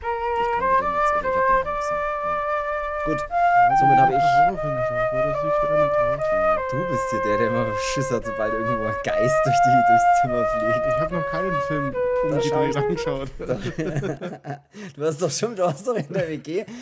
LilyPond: \new Staff \with { instrumentName = "flute" } { \time 4/4 \tempo 4 = 146 ais'4. c''8 d''4 c''4 | d''1 | f''4 g''4 f''4 dis''4~ | dis''4 d''2 dis''4 |
c''1 | cis''2 dis''4 f''4~ | f''4 dis''2 cis''4~ | cis''4 b'4 ais'4 gis'8 ais'16 b'16 | }